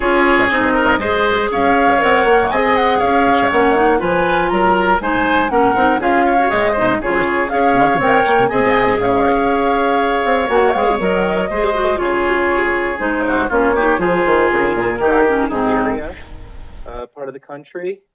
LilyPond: <<
  \new Staff \with { instrumentName = "flute" } { \time 4/4 \tempo 4 = 120 cis''4 dis''2 f''4 | fis''4 gis''8 fis''8 f''4 fis''4 | gis''4 ais''4 gis''4 fis''4 | f''4 dis''4 cis''4 f''4 |
g''4 gis''4 f''2~ | f''4 fis''8 f''8 dis''2 | cis''2 c''4 cis''4 | c''4 ais'2 gis'4 | }
  \new Staff \with { instrumentName = "oboe" } { \time 4/4 gis'4. ais'8 c''4 cis''4~ | cis''4 dis''4 cis''2 | b'4 ais'4 c''4 ais'4 | gis'8 cis''4 c''8 gis'4 cis''4~ |
cis''4 dis''4 cis''2~ | cis''2. c''4 | gis'2~ gis'8 fis'8 f'8 g'8 | gis'2 g'4 dis'4 | }
  \new Staff \with { instrumentName = "clarinet" } { \time 4/4 f'4 dis'4 gis'2 | ais'4 gis'2 cis'8 dis'8 | f'2 dis'4 cis'8 dis'8 | f'8. fis'16 gis'8 dis'8 f'4 gis'4 |
ais'4 gis'2.~ | gis'4 fis'8 gis'8 ais'4 gis'8 fis'8 | f'2 dis'4 cis'8 dis'8 | f'2 dis'8 cis'8 c'4 | }
  \new Staff \with { instrumentName = "bassoon" } { \time 4/4 cis'4 c'4 gis4 cis'4 | c'8 ais8 c'4 cis'4 ais4 | f4 fis4 gis4 ais8 c'8 | cis'4 gis4 cis4 cis'4 |
c'8 ais8 c'4 cis'2~ | cis'8 c'8 ais8 gis8 fis4 gis4 | cis2 gis4 ais4 | f8 dis8 cis8 ais,8 dis4 gis,4 | }
>>